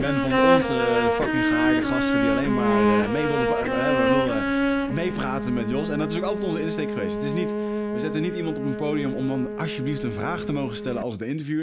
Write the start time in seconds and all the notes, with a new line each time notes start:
0.00 C#4
0.30 C4
0.60 A#3
1.25 D#4
1.82 C#4
2.45 G#3
3.04 A#3
3.67 C4
4.28 C#4
4.89 G#3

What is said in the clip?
Men van ons, uh, de fucking gehaaide gasten die alleen maar uh, mee wilden... Uh, we wilden meepraten met Jos. En dat is ook altijd onze insteek geweest. Het is niet, we zetten niet iemand op een podium om dan alsjeblieft een vraag te mogen stellen als de interviewer.